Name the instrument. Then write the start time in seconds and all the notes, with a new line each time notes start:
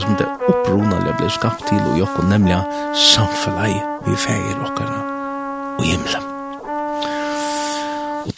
trombone
0.00 C#4
0.38 B3
0.80 E4
1.62 D4
2.01 C#4
2.41 D4
4.01 C#4
6.66 D4